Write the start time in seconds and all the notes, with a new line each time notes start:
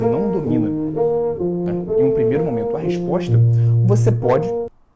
0.00 A#3
0.46 D#3
0.95 A#3
1.38 F3
1.87 A3
2.34 A#3
2.82 F3
3.27 A#2
4.22 A#3